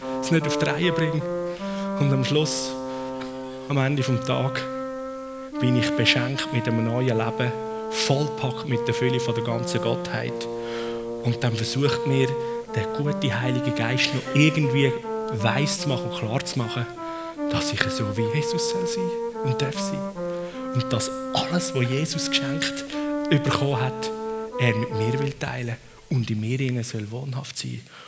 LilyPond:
\new Staff \with { instrumentName = "bassoon" } { \time 4/4 \tempo 4 = 76 c8 d8 e8 f8 g4 c4~ | c4 c'2 d'4 | dis'4 a2 ais4 | f4 ais,2 ais4 |
a8 g8 d'4 c'8 ais8 a8 g8 | f4 f'8 e'8 d'8 c'8 ais4~ | ais8 a8 g8 f8 c'2 | cis'4 d'4 a4 b8 a8 | }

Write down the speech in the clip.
es nicht auf die Reihe bringe. Und am Schluss, am Ende des Tages, bin ich beschenkt mit einem neuen Leben, vollpackt mit der Fülle der ganzen Gottheit. Und dann versucht mir der gute Heilige Geist noch irgendwie weiß zu machen und klar zu machen, dass ich so wie Jesus soll sein und darf sein. Und dass alles, was Jesus geschenkt bekommen hat, er mit mir will teilen und in mir innen soll wohnhaft sein